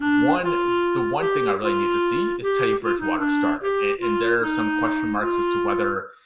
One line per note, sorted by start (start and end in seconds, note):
0.00 0.38 D4
0.42 1.18 F4
1.18 1.58 G4
1.61 2.40 F4
2.40 2.80 G4
2.81 2.98 F4
2.98 3.17 D#4
3.17 3.57 D4
3.60 3.98 G4
3.98 4.38 F4
4.40 5.20 D#4
5.20 5.96 F4